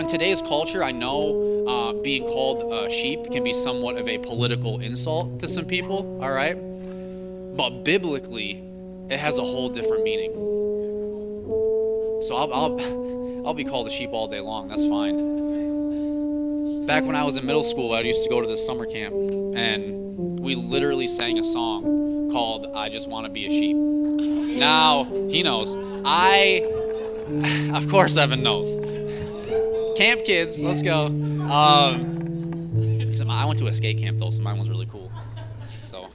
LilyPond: \new Staff \with { instrumentName = "tuba" } { \time 4/4 \tempo 4 = 55 e'4 gis4 ais4 b4 | b,4 fis2.~ | fis8 b8 a8 gis4 a4 b8~ | b8 cis'4 d'2 c'8 |
ais8 a4 g4 f8 f'8 e'8 | d'8 cis'4 d'4 b8 g4 | a4 d4 gis4 a4 | d4 e4 a,2 | }